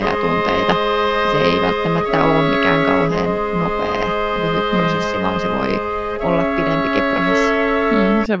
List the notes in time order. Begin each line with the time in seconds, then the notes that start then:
0.00 G#3 G#4 C5 D#5
2.04 C#4 C#5 E5
3.09 G#3 C5 D#5
6.18 C#4 C#5 E5
7.26 A4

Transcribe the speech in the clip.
ja tunteita. Ja se ei välttämättä ole mikään kauhean nopea ja lyhyt Mm. prosessi, vaan se voi olla pidempikin prosessi. Mm, se